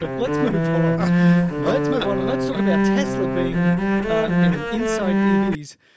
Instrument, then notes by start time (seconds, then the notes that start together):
cello
0.01 C3
0.25 D3
0.51 E3
0.98 F3
1.49 D3
2.02 C3
2.54 G3
3.02 C3
3.54 F3
3.77 G3
4.03 A3
4.28 F3
4.54 A#3
4.78 A3
5.01 G3